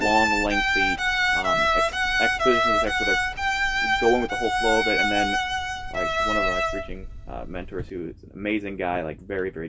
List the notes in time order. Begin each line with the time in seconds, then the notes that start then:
0.00 A5
0.50 G5
0.97 F#5
1.44 E5
1.92 F#5
2.39 E5
2.86 F#5
3.37 G5
4.28 F#5
5.93 E5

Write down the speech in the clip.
long, lengthy um, ex- expositions of the text, so they're going with the whole flow of it, and then. Like one of my preaching uh, mentors, who is an amazing guy, like very, very